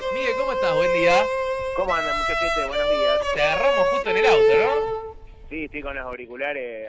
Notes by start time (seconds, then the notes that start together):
0.00 C5
1.87 E5
2.72 D5
3.22 C#5
3.37 D5
3.50 C#5
4.04 A4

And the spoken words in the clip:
Miguel, ¿cómo estás? Buen día. ¿Cómo andan, muchachete? Buenos días. Te agarramos justo en el auto, ¿no? Sí, estoy con los auriculares.